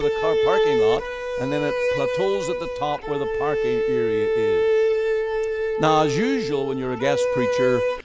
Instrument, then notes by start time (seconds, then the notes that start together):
violin
0.00 A4
0.98 B4
3.01 A4
6.99 B4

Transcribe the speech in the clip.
the car parking lot, and then it plateaus at the top where the parking area is. Now, as usual, when you're a guest preacher,